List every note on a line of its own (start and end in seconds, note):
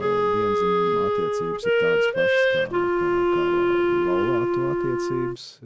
0.00 1.60 G#4
1.62 2.13 A#4
2.13 2.67 C5
2.70 5.36 F4